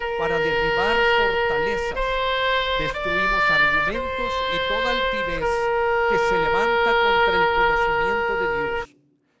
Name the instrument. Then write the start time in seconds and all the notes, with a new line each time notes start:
oboe
0.00 A#4
1.95 C5
2.93 D5
3.93 C5
5.41 A#4